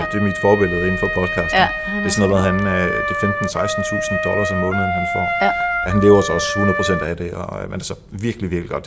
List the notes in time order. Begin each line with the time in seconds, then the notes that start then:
0.00 D#5
2.35 D5
3.53 D#5
4.71 F5
5.88 D5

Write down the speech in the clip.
Ja. Det er mit forbillede inden for podcasten. Ja, det er sådan noget, han, øh, det er 15-16.000 dollars om måneden, han får. Ja. Han lever så også 100% af det, og man er så virkelig, virkelig godt.